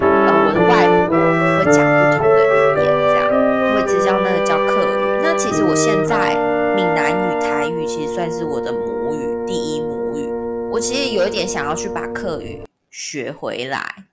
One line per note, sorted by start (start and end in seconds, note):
0.00 0.52 G3
0.00 0.55 C#4
0.00 0.54 E4
0.00 0.54 A4
0.54 1.07 F3
0.54 1.11 D4
0.54 1.07 A4
0.54 1.09 D5
1.07 1.62 E3
1.07 1.65 G4
1.07 1.35 B4
1.07 1.66 E5
1.38 1.64 C#5
1.63 2.18 D3
1.63 2.48 A4
1.63 2.19 D5
1.63 2.21 F5
2.18 2.73 A3
2.18 2.75 C#5
2.18 2.75 E5
2.48 6.06 G4
2.75 3.29 B3
2.75 3.30 D5
2.75 3.57 D5
3.29 3.84 C4
3.29 3.85 D#5
3.58 3.86 C5
3.84 5.49 G3
3.84 5.51 B4
3.84 5.51 D5
5.51 6.06 D#3
5.51 12.65 A#4
5.51 6.06 D#5
6.06 12.65 A#3
6.06 7.68 D4
6.06 7.72 F5
7.68 12.64 F4
7.68 12.65 D5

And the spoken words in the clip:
呃，我的外婆会讲不同的语言，这样会知道那个叫客语。那其实我现在闽南语、台语其实算是我的母语，第一母语。我其实有一点想要去把客语学回来。